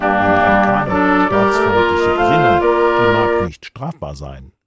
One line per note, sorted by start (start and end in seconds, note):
0.00 0.41 G2
0.00 0.85 A#3
0.00 0.87 D4
0.00 0.84 G4
0.45 0.86 G3
0.84 1.29 F#3
0.84 1.31 A4
0.84 1.93 D5
0.91 1.28 D4
1.28 1.52 G3
1.28 1.72 G4
1.28 2.18 A#4
1.52 1.71 A3
1.71 2.14 A#3
1.71 3.47 F4
1.98 2.17 D#5
2.14 2.58 A3
2.14 2.60 C5
2.14 2.60 F5
2.60 3.48 A#3
2.60 3.47 A#4
2.60 3.47 D5